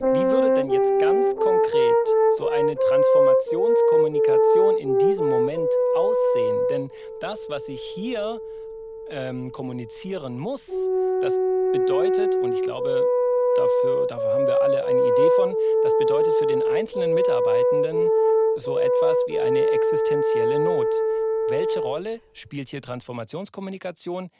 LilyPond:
\new Staff \with { instrumentName = "horn" } { \time 4/4 \tempo 4 = 87 c'4 g'4 a'8 ais'8 a'8 ais'8 | c''4 ais'4 a'4 g'8 a'8 | b'2 a'2~ | a'2.~ a'8 fis'8~ |
fis'2~ fis'8 b'4.~ | b'8 cis''4 b'4 a'4.~ | a'8 b'4. a'4 b'4 | a'1 | }